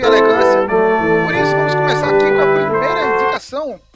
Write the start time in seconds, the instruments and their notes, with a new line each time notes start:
0.02 tuba A3, trombone C4, horn E4, trumpet A4
0.35 tuba G3, trombone B3
0.66 tuba F#3, trombone A3, horn A4, trumpet D5
0.99 tuba E3
1.33 tuba D3, trombone D4, horn G4
1.68 horn F#4
2.01 tuba G3, horn G4, trumpet B4
2.37 trombone E4
2.68 tuba A3, horn A4, trumpet C5
3.00 trombone F#4